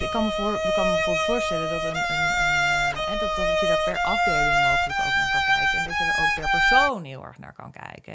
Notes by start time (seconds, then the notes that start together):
0.00 D#5
1.94 F5
2.95 D#5
3.94 F5
4.89 G5
5.89 G#5
6.42 G5